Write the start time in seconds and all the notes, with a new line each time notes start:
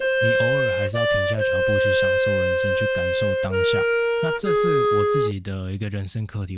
0.00 C5
0.93 D5
1.37 C5
3.49 A#4
4.42 G#4